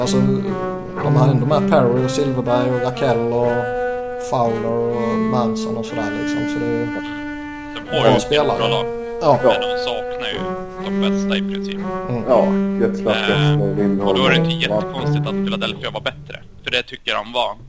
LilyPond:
\new Staff \with { instrumentName = "double bass" } { \time 4/4 \tempo 4 = 122 g4 fis4 d4 g4 | c'4 cis'8 b8 ais4 b4~ | b4 gis4 a2 | d'1 |
b4 ais2 b4~ | b4 fis4 g2 | fis4 g2 d4 | g8 fis8 e4 fis8 d8 g4 | }